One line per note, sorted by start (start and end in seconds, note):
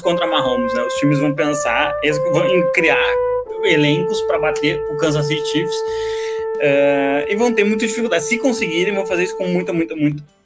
0.02 1.37 C5
1.37 2.06 D5
2.08 2.76 C5
2.76 3.45 B4
3.46 10.00 A4